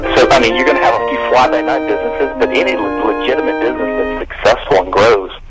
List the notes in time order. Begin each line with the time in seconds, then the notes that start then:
0.00 E4 G4 C5 G5
0.48 F4 A5
0.95 A#3 D5 A#5
1.40 D#4 A#4 G5
1.89 C#4
2.33 C4 C5 G#5
2.81 D4 F4 A#4
3.29 D#4 G5
3.73 C4 G#4 D#5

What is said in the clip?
so, I mean, you're going to have a few fly-by-night businesses, but any le- legitimate business that's successful and grows